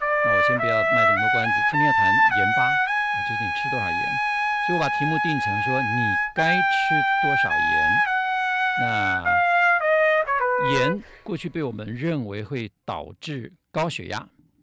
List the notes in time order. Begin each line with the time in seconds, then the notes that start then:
0.00 D5
0.58 E5
1.17 F#5
1.43 G#5
1.73 A5
2.31 F#5
2.87 G#5
6.36 G5
7.49 G#5
8.06 F#5
9.24 F5
9.80 D#5
10.26 C#5
10.40 B4